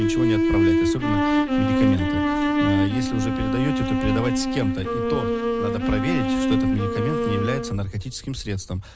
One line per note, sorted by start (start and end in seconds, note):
0.00 0.97 E4
1.01 1.46 D4
1.46 1.95 C4
1.98 2.89 D4
2.89 4.83 C4
4.84 5.79 A#3
5.79 6.76 C4
6.78 7.75 A#3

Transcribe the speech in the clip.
ничего не отправлять, особенно медикаменты. Э, если уже передаете, то передавать с кем-то. И то надо проверить, что этот медикамент не является наркотическим средством.